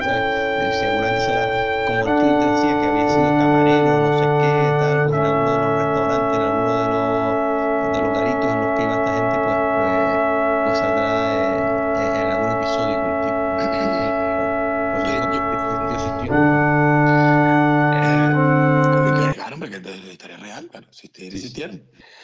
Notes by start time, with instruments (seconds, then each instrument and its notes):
0.00 tuba C#4, trombone E4, horn A4, trumpet G5
2.04 trombone D4, tuba D4, trumpet F#5
3.09 tuba D3
5.11 tuba A3, trombone C#4, trumpet E5
16.28 tuba D3, trombone D4, trumpet F#5
18.34 trombone C4